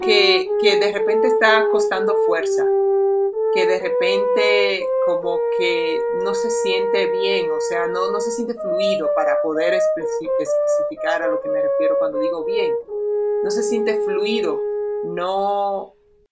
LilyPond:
\new Staff \with { instrumentName = "horn" } { \time 4/4 \tempo 4 = 126 fis'4 gis'4 a'4 gis'4 | a'4 g'2 a'4 | b'2 c''4 ais'4~ | ais'1~ |
ais'2 dis''4 d''4 | dis''4 ais'8 c''8 d''4 dis''8 c''8 | cis''4. c''8 ais'4 gis'4~ | gis'1 | }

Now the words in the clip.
que, que de repente está costando fuerza, que de repente como que no se siente bien, o sea, no, no se siente fluido para poder especificar a lo que me refiero cuando digo bien. No se siente fluido, no,